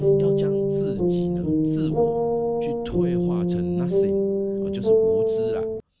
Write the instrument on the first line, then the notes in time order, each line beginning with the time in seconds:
tuba
0.00 G3
0.99 F3
1.43 D#3
1.94 A#3
2.93 F3
3.89 G3
4.83 A3